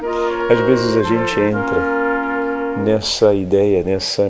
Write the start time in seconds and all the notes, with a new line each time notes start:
0.00 A#3 F4 A#4 D#5
0.28 C#5
0.52 D#3 F#4 C5
1.02 F3 F4 A4
1.31 D#4
1.51 A#3 C#4 F4 A#4